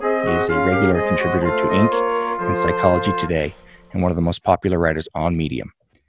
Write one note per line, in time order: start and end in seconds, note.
0.00 0.48 C4
0.00 0.24 G#4
0.00 0.72 G#4
0.00 0.48 D#5
0.25 0.49 F#4
0.48 0.96 C#4
0.48 0.71 F4
0.48 0.94 F5
0.71 0.95 G4
0.71 0.95 A#4
0.94 1.18 G#4
0.94 2.13 C5
0.94 1.41 D#5
1.00 1.45 G#3
1.18 1.42 F#4
1.44 1.89 A3
1.44 3.33 F4
1.44 1.68 F5
1.68 1.90 D#5
1.89 2.37 A#3
1.89 2.38 C#5
2.14 2.37 A#4
2.37 3.33 F3
2.37 3.32 A4
2.37 3.33 C5